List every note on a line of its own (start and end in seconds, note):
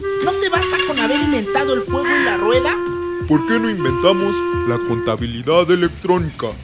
0.00 0.46 G4
0.46 0.93 F#4
0.94 1.41 D4
1.43 1.86 G4
1.86 3.27 F4
3.29 3.75 E4
3.75 5.14 F4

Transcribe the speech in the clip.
¿No te basta con haber inventado el fuego y la rueda? ¿Por qué no inventamos la contabilidad electrónica?